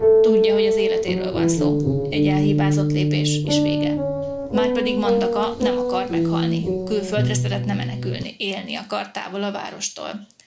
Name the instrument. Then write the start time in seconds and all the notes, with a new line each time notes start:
tuba
0.00 A3
1.06 F#3
1.34 E3
1.57 D3
1.85 C#3
2.11 D3
3.47 D4
3.96 C#4
4.53 B3
5.03 A#3
5.59 B3
6.10 E3
6.65 F#3
7.16 B2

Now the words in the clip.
Tudja, hogy az életéről van szó. Egy elhibázott lépés, és vége. Márpedig Mandaka nem akar meghalni. Külföldre szeretne menekülni, élni akar távol a várostól.